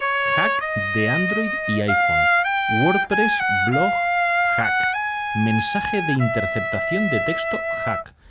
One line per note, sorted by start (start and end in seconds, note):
0.00 0.60 C#5
0.60 1.84 D#5
1.87 2.44 F5
2.44 3.06 G5
3.10 3.39 G#5
3.39 3.70 F#5
3.72 4.63 F5
4.63 4.93 F#5
4.93 6.17 G#5
6.19 8.04 E5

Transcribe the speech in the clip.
Hack de Android y iPhone. WordPress blog hack. Mensaje de interceptación de texto hack.